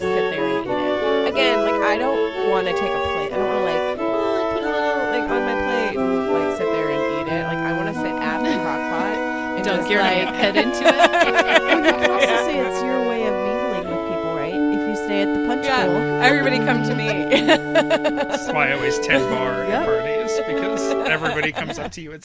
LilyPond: <<
  \new Staff \with { instrumentName = "clarinet" } { \time 4/4 \tempo 4 = 91 cis''4 d''4 e''8. d''16 cis''4~ | cis''4 d''4 e''4 fis''4 | g''4 e''2 g''4 | fis''1 |
gis''4 fis''4 d''4 cis''4 | d''4 e''4 fis''2~ | fis''1~ | fis''4 e''2. | }
  \new Staff \with { instrumentName = "violin" } { \time 4/4 a'8 gis'8 fis'4 b'4 a'4 | cis''4 b'4 a'2 | b'4 g'4 c''4 b'4~ | b'1 |
d''4 cis''4 b'4 ais'4 | b'4 a'2.~ | a'1 | b'2 a'4. g'8 | }
  \new Staff \with { instrumentName = "saxophone" } { \time 4/4 fis'8 e'8 d'8 cis'8 e'4. fis'8 | g'4 fis'4 e'4 d'4~ | d'4 c'8 d'8 e'2 | dis'1 |
f'4 fis'2.~ | fis'4 e'4 d'2~ | d'1~ | d'2. cis'4 | }
  \new Staff \with { instrumentName = "tuba" } { \time 4/4 fis4 b8 a8 gis4 a4 | ais4 b4 cis'4 d'4 | g4 c'8 b8 a4 e4 | b1~ |
b4 ais4 b4 fis4 | b4 cis'4 d'2 | d2 d'4. cis'8 | b8 a8 g4 a2 | }
>>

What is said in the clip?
sit there and eat it. Again, like I don't want to take a plate. I don't want to like oh, like put a little like on my plate and like sit there and eat it. Like I want to sit at the crock pot and Dunk just your like head into it. Well, you can also say it's your way of mingling with people, right? If you stay at the punch yeah, bowl. everybody come to mm-hmm. me. That's why I always 10 bar Yep. at parties because everybody comes up to you at